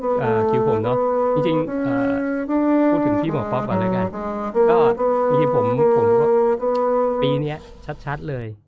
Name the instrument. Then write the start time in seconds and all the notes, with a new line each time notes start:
bassoon
0.00 B3
0.21 A3
0.81 B3
1.66 C#4
2.47 D4
3.27 G#3
3.69 F#3
4.11 G#3
4.53 A#3
4.96 B3
5.75 A#3
6.58 B3